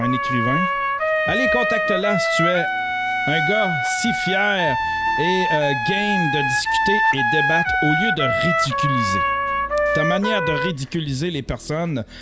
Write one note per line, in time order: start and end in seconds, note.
0.00 0.99 C#5
0.99 2.01 D#5
2.02 2.53 E5
2.53 4.57 F#5
4.57 5.60 A5
5.60 6.62 G#5
6.64 7.15 A5
7.16 7.65 G#5
7.65 8.16 F#5
8.17 8.69 E5
8.69 9.69 C#5
9.69 10.21 D5
10.23 10.74 B4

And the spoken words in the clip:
un écrivain. Allez, contacte-la si tu es un gars si fier et euh, game de discuter et débattre au lieu de ridiculiser. Ta manière de ridiculiser les personnes